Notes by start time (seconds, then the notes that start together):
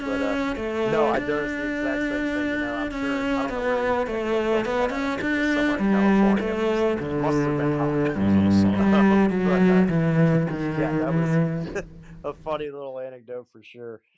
0.00 C#4
0.56 A3
1.17 D4
2.91 C#4
3.49 B3
4.06 A3
4.65 B3
4.89 C#4
5.21 D4
5.78 G3
6.39 A3
6.99 D3
8.15 G2
8.75 G3
9.30 F#3
9.89 E3
10.49 D#3
11.07 E3